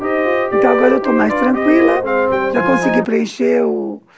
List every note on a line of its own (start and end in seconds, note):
0.00 0.24 D#4
0.00 1.27 G4
0.00 0.53 C5
0.00 0.50 D#5
0.24 0.49 F4
0.50 1.01 G4
0.50 1.02 B4
0.50 1.01 D5
1.01 1.27 D#4
1.01 1.27 C5
1.01 1.28 C5
1.27 1.51 D4
1.27 1.52 F4
1.27 1.53 B4
1.27 1.53 D5
1.51 1.77 C4
1.51 2.03 G4
1.51 3.05 C5
1.51 2.05 D#5
1.80 2.02 A#3
2.02 2.27 G#3
2.02 2.54 C4
2.02 2.30 F5
2.30 2.56 G3
2.30 2.53 G5
2.53 3.05 F3
2.53 2.81 F4
2.53 3.03 G#5
2.81 3.05 D#4